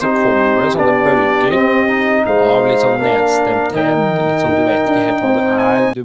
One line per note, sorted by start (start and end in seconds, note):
0.00 0.75 C4
0.00 0.76 D#4
0.00 2.24 G4
0.00 0.74 C5
0.76 1.50 B3
0.76 1.50 D4
0.76 1.50 D5
1.50 2.24 C4
1.50 1.87 C4
1.50 2.24 D#5
1.87 2.98 D#4
2.25 2.98 G#3
2.25 2.98 C5
2.25 3.73 F5
2.98 3.71 A#3
2.98 3.73 D4
2.98 5.20 A#4
3.71 4.45 D#3
3.71 5.93 D#4
3.71 5.58 G5
4.48 4.85 D#4
4.85 5.22 D4
5.20 5.93 C4
5.20 5.93 C5
5.58 5.93 G#5